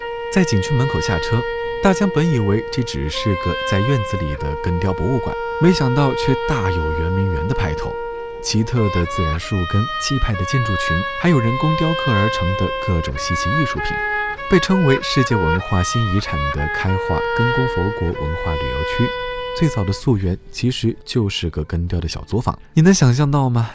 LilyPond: \new Staff \with { instrumentName = "oboe" } { \time 4/4 \tempo 4 = 96 ais'1~ | ais'4 c''2 ais'4~ | ais'1~ | ais'2 c''8 cis''8 dis''4~ |
dis''8 cis''4. c''2~ | c''4 cis''4 gis'4 cis''8 b'8 | cis''8 ais'8 dis''4 cis''8 gis'8 ais'4~ | ais'4 b'2. | }